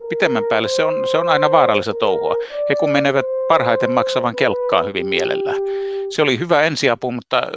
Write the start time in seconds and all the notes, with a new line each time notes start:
0.00 A#4
0.61 C5
1.85 A#4
2.50 D5
3.12 C5
4.32 B4
4.94 G4